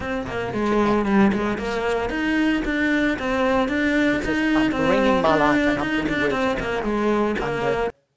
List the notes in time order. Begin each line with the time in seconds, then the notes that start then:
0.00 C4
0.27 A#3
0.53 G#3
1.05 G3
1.33 G#3
1.58 A#3
2.09 D#4
2.65 D4
3.18 C4
3.68 D4
4.24 D#4
4.71 C4
5.26 D4
5.80 D#4
6.08 D4
6.30 C4
6.59 A#3
6.83 G#3
7.39 A#3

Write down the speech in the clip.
I need to act in the opposite spirit. She says, I'm bringing my life and I'm putting words in her mouth under